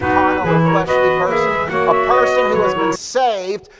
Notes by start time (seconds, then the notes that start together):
0.00 B3 D#4 F#4 B4
0.42 E3 E4 G#4
0.63 A#4 C#5
0.84 B3 F#4 B4 D#5
1.25 A#3 G#4 E5
1.46 G#3
1.68 A#3 F#4 C#5 F#5
1.91 E5
2.10 B3 D#5
2.32 B4
2.53 F#3 C#5
2.73 E4 A#4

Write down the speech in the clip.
carnal or fleshly person. A person who has been saved,